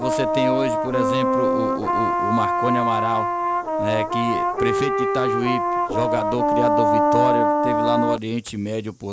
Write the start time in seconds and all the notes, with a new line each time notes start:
0.00 D#4
0.89 C4
1.85 F4
3.64 D#4
4.09 F4
4.56 G4
5.44 F4
5.92 D#4
6.36 D4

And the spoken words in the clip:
Você tem hoje, por exemplo, o, o, o Marconi Amaral, né, que prefeito de Itajuípe, jogador criado do Vitória, teve lá no Oriente Médio por